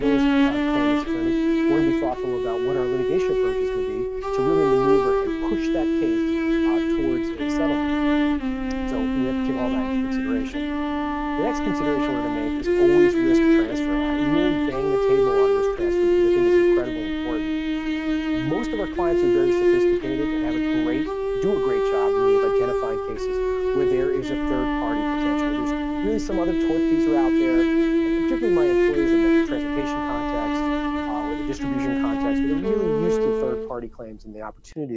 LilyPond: \new Staff \with { instrumentName = "viola" } { \time 4/4 \tempo 4 = 57 cis'8 d'8 e'4 fis'2 | g'4 e'2 d'4 | c'2 d'2 | f'8 e'8 d'4 g'4 f'4 |
dis'2 f'4 dis'4 | g'2 fis'4 d'4~ | d'4 e'2 f'8 e'8 | d'2 cis'4 a4 | }